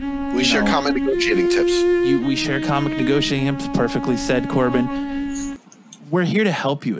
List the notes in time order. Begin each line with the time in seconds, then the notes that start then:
0.00 C#4
1.11 F4
2.21 D#4
3.36 C#4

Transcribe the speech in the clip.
We share know. common negotiating tips. You we share comic negotiating tips. Perfectly said, Corbin. We're here to help you.